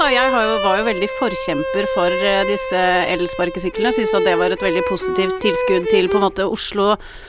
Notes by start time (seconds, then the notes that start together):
0.00 C5
0.39 D5
0.81 C5
3.73 A4
4.57 B4
5.01 F#4
5.41 B4
5.83 A4
6.06 G4